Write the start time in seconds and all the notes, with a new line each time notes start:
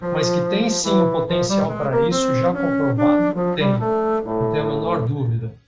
0.01 F3
0.83 E3
1.28 F3
1.48 G3
1.67 G#3
1.91 A#3
2.10 C4
2.52 C#4
2.96 D4
3.34 F3
3.60 G3
3.79 A3
4.24 A2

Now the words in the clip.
Mas que tem sim um potencial para isso, já comprovado, tem. Não tem a menor dúvida.